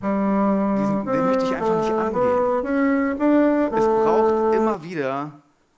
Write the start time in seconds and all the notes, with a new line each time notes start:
0.01 G3
1.05 C4
1.59 A3
2.12 B3
2.62 C#4
3.18 D4
3.70 A3